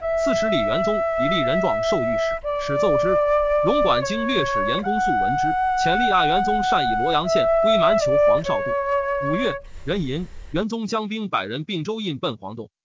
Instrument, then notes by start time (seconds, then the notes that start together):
flute
0.00 E5
2.43 D5
4.00 C#5
4.82 F#5
7.23 E5
8.00 D5
8.43 C#5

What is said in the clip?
刺史李元宗以立人状授御史，使奏之。荣管经略使严公素闻之，遣立案元宗善以罗阳县归蛮求黄少度。五月，壬寅，元宗将兵百人并州印奔黄洞。